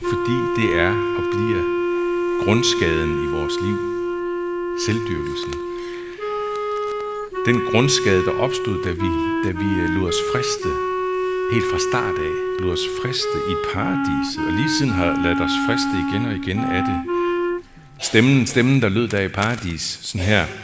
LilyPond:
\new Staff \with { instrumentName = "clarinet" } { \time 4/4 \tempo 4 = 109 f'1~ | f'1~ | f'2.~ f'16 gis'8.~ | gis'4~ gis'16 fis'2~ fis'8.~ |
fis'16 e'4 dis'4 gis'4 fis'8.~ | fis'1 | gis'4 cis'4 dis'4 cis'4~ | cis'2 c'4 f'4 | }